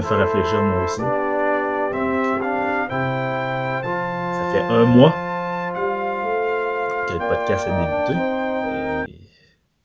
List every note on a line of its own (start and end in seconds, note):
0.00 0.99 A3
0.00 0.98 E4
0.00 0.95 A4
0.00 0.98 C5
0.98 1.94 B3
0.98 1.91 D4
0.98 2.88 G4
0.98 1.93 D5
1.91 2.39 C4
1.91 2.89 C4
1.91 2.40 E5
2.41 2.89 D4
2.41 2.88 F5
2.88 3.83 C3
2.88 3.84 E4
2.88 7.17 C5
2.88 3.82 G5
3.82 5.74 F3
3.82 7.66 F4
3.82 5.73 A5
5.74 6.22 G3
5.74 7.17 F5
6.22 7.17 A3
7.18 8.11 A#3
7.18 8.14 D5
7.18 9.06 G5
7.68 7.89 D#4
7.89 8.12 D4
8.11 9.06 C4
8.11 9.06 D#4
8.11 8.62 C5
8.62 9.06 A#4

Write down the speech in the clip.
faire réfléchir moi aussi. Donc, euh, ça fait un mois que le podcast a débuté. Et